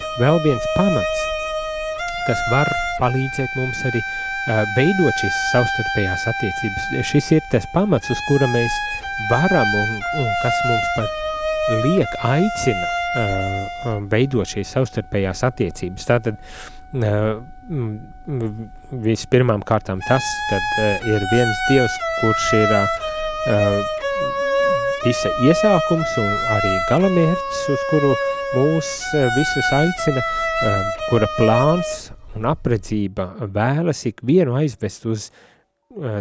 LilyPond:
\new Staff \with { instrumentName = "violin" } { \time 4/4 \tempo 4 = 60 dis''2 f''4 g''4~ | g''1 | gis''4 g''4 f''4 dis''4 | f''2 fis''2~ |
fis''1 | gis''4 fis''4 e''4 dis''4 | cis''4 dis''4 e''4 cis''4~ | cis''4 fis''4 e''4 dis''4 | }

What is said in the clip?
vēl viens pamats, kas var palīdzēt mums arī veidot šīs savstarpējās attiecības. Šis ir tas pamats, uz kura mēs varam un, un kas mums pat liek, aicina veidot šīs savstarpējās attiecības. Tātad vispirmām kārtām tas, kad uh, ir viens dievs, kurš ir uh, visa iesākums un arī galamērķis, uz kuru mūs visus aicina, kura plāns un apredzība vēlas ikvienu aizvest uz uh,